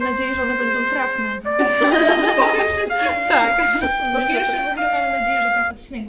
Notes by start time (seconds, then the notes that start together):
0.00 C5
1.44 D5
1.91 D#5
2.89 F5
3.81 G5
4.76 F5